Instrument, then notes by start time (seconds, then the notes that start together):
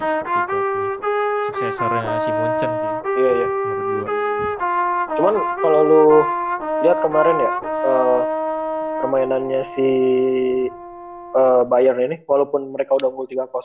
trombone
0.00 D#4
0.25 F4
0.48 G4
1.02 G#4
1.53 G4
1.78 F4
2.06 D#4
3.04 G4
4.07 G#4
4.59 F4
5.08 D#4
5.35 F4
5.57 G4
6.09 F4
6.60 D#4
7.11 F4
7.63 D#4
9.14 F4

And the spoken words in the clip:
Pelatih pelatih suksesornya si Munchen sih iya iya. menurut gua. Cuman kalau lu lihat kemarin ya eh, permainannya si eh, Bayern ini walaupun mereka udah unggul 3-0